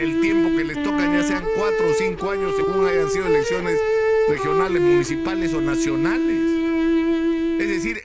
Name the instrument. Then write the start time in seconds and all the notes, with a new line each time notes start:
viola
0.00 E4
0.74 D4
1.41 A4
2.19 G4
3.25 A4
3.43 A#4
3.62 A4
4.37 G4
4.68 F4
5.05 E4